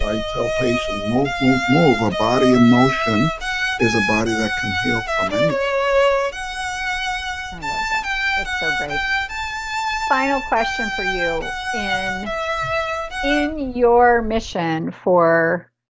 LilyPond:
\new Staff \with { instrumentName = "violin" } { \time 4/4 \tempo 4 = 142 dis''2. f''4~ | f''4 dis''4 e''2 | fis''4 gis''4 fis''2 | e''8 d''8 cis''2 fis''4~ |
fis''2 a''4 g''4 | fis''4 g''4 a''2~ | a''4 g''2 fis''4~ | fis''4 e''2 fis''4 | }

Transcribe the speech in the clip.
I tell patients, move, move, move. A body in motion is a body that can heal from anything. I love that. That's so great. Final question for you in in your mission for